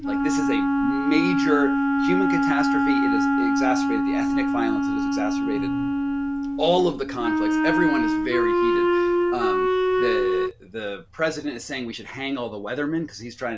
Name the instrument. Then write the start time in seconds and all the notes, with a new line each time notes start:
clarinet
0.00 C#4
7.20 D#4
8.28 F4
9.37 F#4